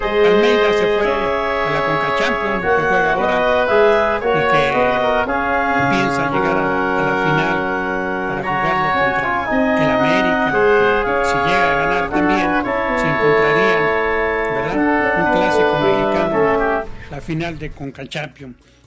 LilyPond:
<<
  \new Staff \with { instrumentName = "clarinet" } { \time 4/4 \tempo 4 = 114 dis''2 e''2~ | e''4 fis''4 dis''4 e''4 | cis''4 dis''4 f''2 | fis''1 |
ais''4 gis''2 fis''4~ | fis''4 f''2 fis''8 gis''8 | a''1 | fis''2 e''2 | }
  \new Staff \with { instrumentName = "oboe" } { \time 4/4 c''2 cis''2~ | cis''2 b'2 | cis''4 b'8 ais'8 gis'2 | ais'1 |
cis''2 dis''2 | c''4 cis''2 a'8 b'8 | cis''1 | a'4 b'2 a'8 g'8 | }
  \new Staff \with { instrumentName = "trombone" } { \time 4/4 gis'1~ | gis'4 fis'2 gis'4 | fis'2 cis'2~ | cis'1 |
fis'4. f'8 dis'2 | gis'2. fis'4 | e'1 | d'2. cis'4 | }
  \new Staff \with { instrumentName = "tuba" } { \time 4/4 gis2 cis'2~ | cis'4 ais4 b4 gis4 | ais4 b4 cis'4 cis4 | fis1~ |
fis4 cis'4 c'2 | gis4 cis'2 d'4 | cis'8 b8 a2. | d'8 cis'8 b8 a8 g4 a4 | }
>>